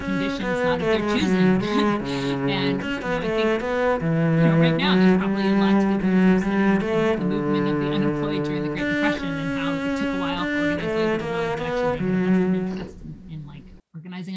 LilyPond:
\new Staff \with { instrumentName = "cello" } { \time 4/4 \tempo 4 = 150 cis'4 b4 a8 gis8 fis4 | gis4 cis2 cis'8 b8 | a4 b4 e2 | fis4 g2 fis4 |
g4 a4 d2~ | d2 d'4 cis'4~ | cis'2 d'4 a4 | ais4 b4 fis2 | }